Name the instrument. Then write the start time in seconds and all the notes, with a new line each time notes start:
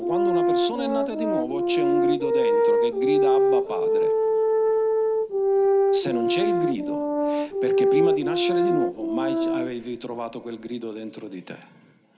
horn
0.00 F4
0.72 C#4
1.10 D#4
1.48 F4
2.20 A#4
2.92 G4
3.66 A4
5.29 G4
6.02 F4
6.77 D4
7.51 G4
8.19 F4
8.98 E4